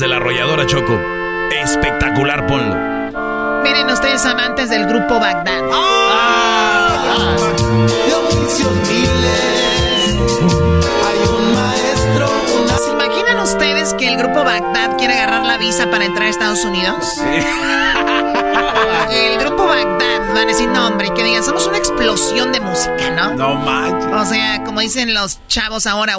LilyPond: <<
  \new Staff \with { instrumentName = "flute" } { \time 4/4 \tempo 4 = 77 c''2 f''4 e''4 | d''2 f''4 e''4 | f''4 d''2 c''4~ | c''4 d''2 c''4 |
d''4 e''4 f''8. g''4~ g''16 | a''2. f''4 | e''4 d''4 c''4 d''4~ | d''8 c''8 b'4 a'2 | }
  \new Staff \with { instrumentName = "oboe" } { \time 4/4 a'2.~ a'8 g'8 | f'2 a'8 f'8 c''4~ | c''4 ais'2 a'4~ | a'4 ais'2 c''4 |
ais'2 a'8. ais'16 c''4~ | c''2 f''8 e''8 a'8 d''8~ | d''8 cis''8 a'2. | b'8 a'8 gis'4 e'2 | }
  \new Staff \with { instrumentName = "clarinet" } { \time 4/4 f'2 d'4 cis'4 | a2 d'4 g'4 | f'1~ | f'1~ |
f'4 g'4 c'8 f'4 e'8 | f'2 e'4 f'8 g'8 | a'8 g'8 f'4 e'4 f'4~ | f'4 b8 c'16 d'16 c'2 | }
  \new Staff \with { instrumentName = "bassoon" } { \time 4/4 f2 d4 a,4 | d2 d'4 c'8 ais8 | a4 ais2 f4~ | f4 ais2 a4 |
ais8 a8 g4 f4 c4 | f4 f'8 e'8 d'8 cis'8 d'4 | a4 d4 a8 g8 f8 e8 | d4 e4 a,2 | }
>>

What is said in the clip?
de la arrolladora, Choco. Espectacular, ponlo. Miren ustedes amantes del grupo Bagdad. De oficios miles. Hay un maestro, una. ¿Se imaginan ustedes que el grupo Bagdad quiere agarrar la visa para entrar a Estados Unidos? el grupo Bagdad van a decir nombre, que digan, somos una explosión de música, ¿no? No manches. O sea, como dicen los chavos ahora,